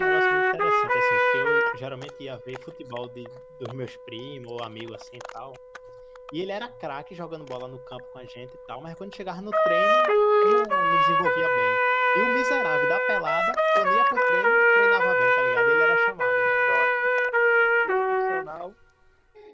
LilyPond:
\new Staff \with { instrumentName = "trumpet" } { \time 4/4 \tempo 4 = 104 fis'4 gis'8 b'4 ais'8 b'4~ | b'1~ | b'1~ | b'1~ |
b'8 dis''4 gis'4 cis''4 b'8~ | b'2. e''8 dis''8 | cis''8 b'8 ais'4 b'4 ais'4 | b'2 ais'4 fis'4 | }